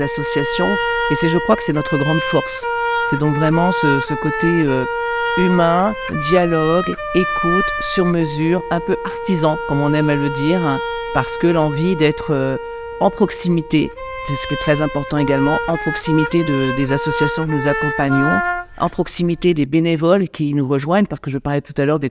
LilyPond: \new Staff \with { instrumentName = "oboe" } { \time 4/4 \tempo 4 = 103 ais'2. c''4~ | c''8 ais'4 a'8 ais'4 a'4 | ais'2 c''8 d''8 dis''4 | d''2 ais'2~ |
ais'1~ | ais'1 | c''2 ais'4 gis'8 ais'8 | c''4 ais'4 a'4 f'4 | }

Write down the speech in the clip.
associations. Et c'est, je crois que c'est notre grande force. C'est donc vraiment ce, côté euh, humain, dialogue, écoute, sur mesure, un peu artisan, comme on aime à le dire, hein, parce que l'envie d'être en proximité ce qui est très important également, en proximité de, des associations que nous accompagnons, en proximité des bénévoles qui nous rejoignent, parce que je parlais tout à l'heure des